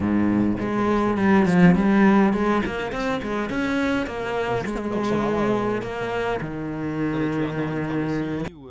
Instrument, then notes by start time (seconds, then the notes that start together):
cello
0.00 G#2
0.59 G#3
1.17 G3
1.46 F3
1.75 G3
2.33 G#3
2.65 A#3
2.92 C4
3.22 G#3
3.49 C#4
4.06 A#3
4.65 G#3
5.81 A#3
6.41 D#3